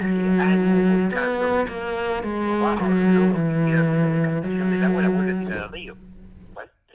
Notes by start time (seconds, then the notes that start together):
0.00 F#3
1.11 B3
1.68 A#3
2.23 G#3
2.79 F#3
3.34 E3
4.42 F#3